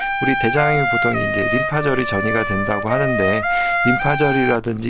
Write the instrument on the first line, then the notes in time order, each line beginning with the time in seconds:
trumpet
0.00 G5
0.56 F5
1.13 D#5
1.72 D5
2.87 D#5
3.42 F5
3.99 G5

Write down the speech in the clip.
우리 대장암이 보통 이제 림파절이 전이가 된다고 하는데 림파절이라든지